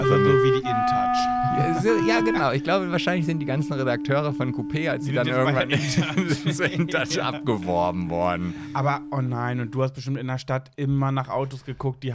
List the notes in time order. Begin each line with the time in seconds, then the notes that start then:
0.01 G4
0.62 B3
1.84 E4
2.44 D4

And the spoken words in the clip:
Also so wie die InTouch. ja, so, ja, genau. Ich glaube, wahrscheinlich sind die ganzen Redakteure von Coupé, als sie dann irgendwann InTouch abgeworben worden. Aber, oh nein, und du hast bestimmt in der Stadt immer nach Autos geguckt, die